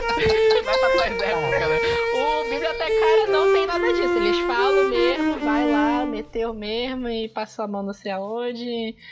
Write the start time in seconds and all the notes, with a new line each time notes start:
0.00 A#4
0.20 A4
0.64 C5
1.05 A#4
2.87 A4
3.26 G4
3.72 F4
4.56 G4
4.94 F4
5.15 D#4
5.39 D4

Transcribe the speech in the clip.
Vai pra tuas épocas, né? O bibliotecário não tem nada disso. Eles falam mesmo, vai lá, meteu mesmo e passou a mão não sei aonde